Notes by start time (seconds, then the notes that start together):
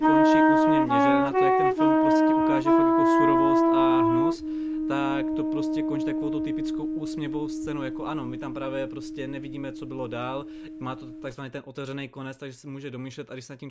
0.00 D#4
0.86 C#4
1.30 F#4
1.74 D#4
2.61 E4
4.34 D#4